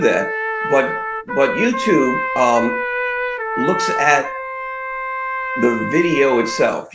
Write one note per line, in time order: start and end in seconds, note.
0.00 1.26 A4
1.28 1.70 B4
1.72 2.55 C5
2.55 3.38 B4
3.38 4.23 A4
4.23 6.75 C5